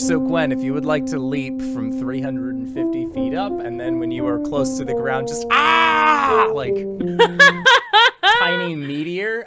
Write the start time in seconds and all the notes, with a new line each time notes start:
0.00 C4
2.75 E4
3.14 C4
3.49 F4
3.82 E4
4.18 D4
4.55 C4
4.86 A#3
6.27 A3
6.64 G3
6.99 F3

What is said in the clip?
So, Gwen, if you would like to leap from 350 feet up, and then when you are close to the ground, just ah, like tiny meteor.